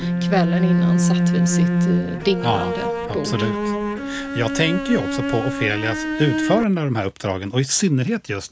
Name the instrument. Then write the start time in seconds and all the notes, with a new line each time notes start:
cello
0.00 F3
2.21 A#3
3.09 G#3
3.97 C#4
5.70 D#4